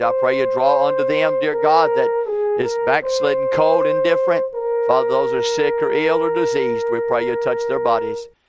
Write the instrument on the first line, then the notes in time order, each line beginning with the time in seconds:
horn
0.00 C5
1.51 A#4
2.25 G#4
2.62 A#4
3.02 C5
4.53 A#4